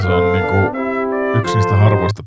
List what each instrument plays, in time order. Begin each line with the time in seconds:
0.00 trombone C4, horn A4, trumpet F5
0.06 tuba A3
0.36 tuba B3, trombone D4
0.71 tuba C4, trombone E4, horn G4, trumpet E5
1.10 trumpet D5
1.42 tuba F3, trombone F4, horn A4, trumpet C5
1.77 trombone D#4, horn G4